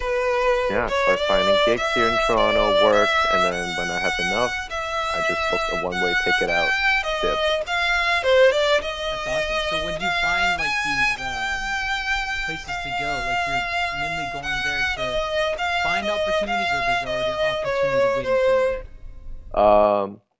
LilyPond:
\new Staff \with { instrumentName = "violin" } { \time 4/4 \tempo 4 = 102 b'4. cis''8 d''4 e''4 | d''4 e''4 fis''2 | e''2 fis''4 g''4 | dis''4 f''4 c''8 d''8 dis''4~ |
dis''4 f''4 gis''4 g''4~ | g''4. f''2~ f''8~ | f''8 fis''4 dis''4 f''8. dis''8. | f''4 dis''4 cis''4 c''4 | }